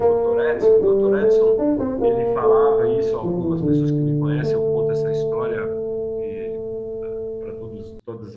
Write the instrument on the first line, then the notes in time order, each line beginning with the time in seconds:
tuba
0.00 A#3
0.60 A3
0.81 G3
1.20 A3
1.58 D4
1.79 C4
2.00 A#3
2.41 A3
3.23 F3
3.41 E3
3.61 D3
4.41 A3